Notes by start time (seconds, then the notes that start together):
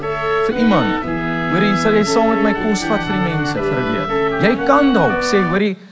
0.00 A3 A4 C#5 E5
0.50 B3 D#4 B4 F#5
0.78 A4
1.01 E3 B3 G#4 E5
2.04 A3 C#4 A4
2.30 G#3
2.53 F#3 D4 F#5
2.80 E3 G4
3.06 D3 A4
3.29 F#4
3.56 G3 B4 E5
4.07 A3 C#4 A4
4.30 G4
4.57 A#3 F#4 F#5
5.08 B3 D5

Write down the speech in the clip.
vir iemand Hoorie, sal jy saam met my kos vat vir die mense vir 'n week? Jy kan dalk sê, hoorie,